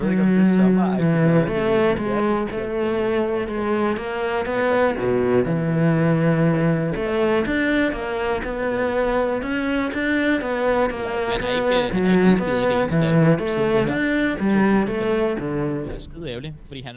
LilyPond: \new Staff \with { instrumentName = "cello" } { \time 4/4 \tempo 4 = 121 fis2 e4 a4 | gis4 a2 gis4 | ais4 b4 b,4 e4~ | e2 a4 d'4 |
ais4 b2 cis'4 | d'4 b4 ais4 b4 | fis4 b4 e4 a4 | d'4 g4 a4 d4 | }